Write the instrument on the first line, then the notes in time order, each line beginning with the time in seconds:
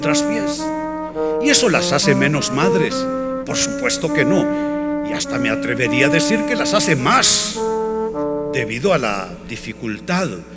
bassoon
0.00 D4
0.57 D#4
1.13 D#3
1.71 F3
2.01 G3
2.31 G#3
2.59 A#3
2.88 C4
3.46 C#4
4.06 D4
5.22 C#4
5.83 D4
6.97 G#3
7.53 A3
8.12 D3